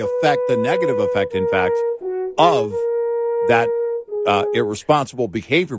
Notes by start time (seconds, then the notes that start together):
0.00 B4
1.31 A#4
2.01 F#4
2.37 G#4
2.70 A#4
4.08 G#4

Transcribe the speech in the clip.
effect, the negative effect, in fact, of that uh, irresponsible behavior